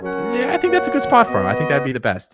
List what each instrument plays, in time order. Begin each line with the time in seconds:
0.00 tuba F#3, trombone C#4, horn A#4, trumpet F#5
0.63 tuba A#3, trombone F#4, horn C#5
1.26 tuba B3, horn B4, trumpet D#5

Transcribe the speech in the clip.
yeah, I think that's a good spot for him. I think that'd be the best.